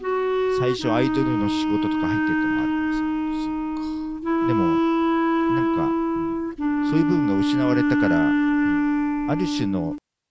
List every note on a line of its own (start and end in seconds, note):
0.00 0.77 F#4
0.78 4.22 D#4
4.22 6.53 E4
6.57 9.98 D4